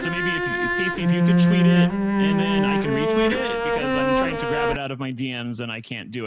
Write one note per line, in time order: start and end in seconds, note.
0.00 0.95 F4
0.99 1.89 F3
1.89 2.84 G3
2.84 3.32 A3
3.34 3.81 A#3
3.81 4.28 C4
4.28 4.75 A#3